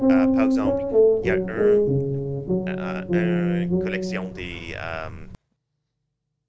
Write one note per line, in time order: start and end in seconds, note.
0.00 0.62 C4
0.64 0.92 C#4
0.92 1.23 A3
1.24 1.55 F#3
1.57 1.86 G#3
1.86 2.47 C#3
2.47 3.08 F#3
3.08 3.70 F3
3.70 4.32 F#3